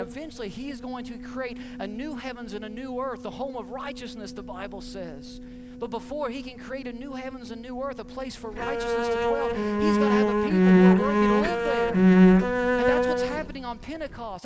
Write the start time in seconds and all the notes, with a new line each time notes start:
0.00 B3
8.61 A#3
9.55 G#3
10.50 F#3
10.96 G#3
11.46 A#3
11.93 F#3
12.40 B3